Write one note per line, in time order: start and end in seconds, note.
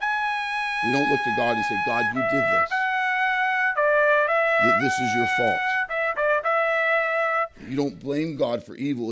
0.00 2.14 G#5
2.15 2.68 E5
2.70 3.75 F#5
3.75 4.27 D5
4.27 4.80 E5
4.80 5.87 F#5
5.89 6.15 E5
6.16 6.43 D5
6.44 7.51 E5